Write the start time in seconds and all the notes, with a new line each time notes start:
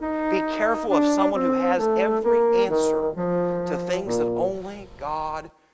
0.00 D#4
0.89 D4
1.33 C4
1.77 A3
2.22 A#3
2.67 D#3
3.15 F3
4.04 A#2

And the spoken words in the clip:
Be careful of someone who has every answer to things that only God